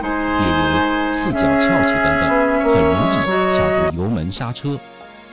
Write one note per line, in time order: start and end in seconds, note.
0.00 1.32 G#3
0.00 1.30 D#4
0.00 1.33 C5
0.00 1.30 G#5
1.30 3.26 C#4
1.30 2.27 C#4
1.30 2.59 G#4
1.30 3.26 E5
2.27 2.60 B3
2.59 2.95 A#3
2.59 3.89 C#5
2.95 3.25 G#3
3.25 3.90 F#3
3.25 3.90 F#4
3.25 3.90 D#5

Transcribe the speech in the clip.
例如四脚翘起等等，很容易卡住油门刹车。